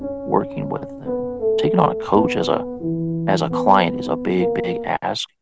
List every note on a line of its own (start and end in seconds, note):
0.00 1.05 C#4
1.06 1.39 B3
1.39 2.09 A3
2.14 2.80 B3
2.80 3.50 E3
3.50 4.37 B3
4.39 4.89 A#3